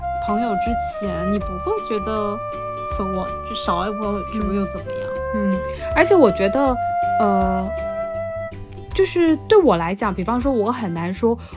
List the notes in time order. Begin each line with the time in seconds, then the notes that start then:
0.00 F5
0.92 D#5
1.38 D5
4.85 C5
5.78 E5
6.70 F5
7.61 E5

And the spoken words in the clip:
朋友之前，你不会觉得，so what，就少了一个朋友，这不又怎么样？嗯，而且我觉得，呃，就是对我来讲，比方说，我很难说，